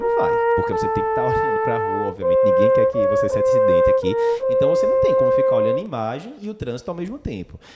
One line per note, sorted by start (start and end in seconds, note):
0.00 0.71 A#4
0.71 2.17 A4
2.20 2.92 C5
2.92 3.29 C#5
3.30 4.02 C5
4.02 4.39 A#4
4.40 5.86 C5